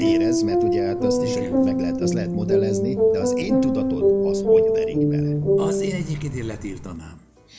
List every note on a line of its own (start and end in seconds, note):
0.00 0.50 E4
0.50 0.99 F4
1.00 1.50 B3
1.51 1.99 C4
1.99 2.48 F3
2.48 2.96 G3
2.96 3.20 A3
3.20 3.45 B3
3.49 3.98 C4
3.99 4.44 G3
4.44 4.92 A3
4.92 5.41 D3
5.45 5.95 G3